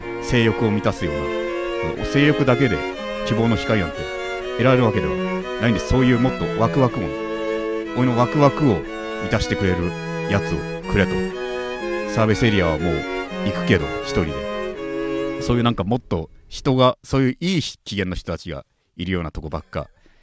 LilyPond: <<
  \new Staff \with { instrumentName = "violin" } { \time 4/4 \tempo 4 = 122 ais'2 c''4 cis''4 | dis''4 f''4 dis''4 f''4 | fis''8 f''8 dis''4 cis''4 dis''4 | e''4. d''8 cis''2 |
e''2 fis''2 | gis''2 ais''4 gis''4~ | gis''4 fis''4 f''4 dis''4 | f''8 fis''8 dis''4 cis''2 | }
  \new Staff \with { instrumentName = "violin" } { \time 4/4 f'2 c''4. ais'8 | gis'4. ais'8 c''4 cis''4~ | cis''4. b'4 ais'8 b'4~ | b'4 a'8 gis'8 a'2 |
b'2 cis''4 b'4~ | b'2 ais'4 dis''4 | c''4 ais'4 gis'8 ais'8 c''4 | cis''4 c''4 gis'2 | }
  \new Staff \with { instrumentName = "viola" } { \time 4/4 cis'2 f'2 | dis'4 f'8 fis'8 gis'2 | fis'1 | b4 e'2.~ |
e'2. dis'4 | gis'2 fis'2 | f'8 dis'8 cis'8 dis'8 f'8 fis'8 gis'4~ | gis'4. fis'8 e'2 | }
  \new Staff \with { instrumentName = "cello" } { \time 4/4 ais,4 ais4 a4 ais4 | c'4 cis'4 gis4 cis'4 | ais4 b4 fis4 b8 a8 | gis8 fis8 e4 a2 |
gis2 a4 b4 | e2 fis4 b4 | gis4 ais8 c'8 cis'4 fis8 f8 | dis8 cis8 gis4 cis2 | }
>>